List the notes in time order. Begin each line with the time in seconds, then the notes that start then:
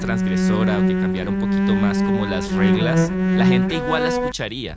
0.00 F#3
1.26 G3
2.49 F#3
2.77 E3
3.08 F#3
3.72 B3